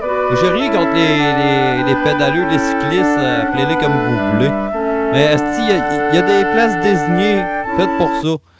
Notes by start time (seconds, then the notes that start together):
0.00 B3 F#4 B4 D5
0.58 C#4 E4 A4 E5
1.16 D4 F#5
1.75 B3 B4 G5
2.36 C#4 E4 A4
2.95 D4 F#5
3.26 C#4
3.51 B3 B4
3.81 A3
4.13 G3 E5
4.71 A3 C#4 A4
5.28 D3 D4 F#5
7.07 D4
7.35 G5
7.63 C#4 E4 A5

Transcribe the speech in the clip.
j'ai rien contre les, les, les pédaleux, les cyclistes, euh, appelez-les comme vous voulez. Mais il y, a des places désignées faites pour ça.